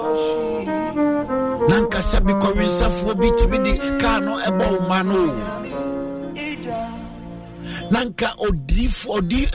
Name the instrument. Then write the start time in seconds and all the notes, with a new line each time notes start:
bassoon
0.00 D#3
0.65 D#4
0.94 D4
1.27 C4
1.58 A#3
1.88 G#3
2.24 G3
2.55 F3
3.16 A#3
3.49 C4
3.76 C#4
4.44 F#3
5.03 G#3
5.70 C#3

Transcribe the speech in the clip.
Na nkasa bi kɔwensafoɔ bi tumi de kaa no ɛbɔ wo ma no. O na nka odi